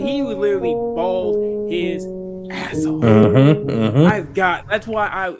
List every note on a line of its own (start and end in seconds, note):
0.00 0.60 C#4
0.60 1.20 A#3
1.20 1.79 G#3
1.79 2.70 F#3
2.72 3.03 D#3
3.03 3.62 G#3
3.62 4.23 C#3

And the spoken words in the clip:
he literally balled his ass off. Mm-hmm, mm-hmm. I've got. That's why I.